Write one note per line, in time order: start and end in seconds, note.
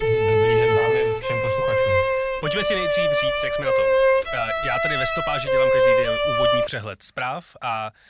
0.00 1.20 A4
1.21 2.42 C5
2.43 3.63 D5
3.63 4.23 C5
4.25 5.46 E5
5.46 6.04 C5
6.04 6.64 D5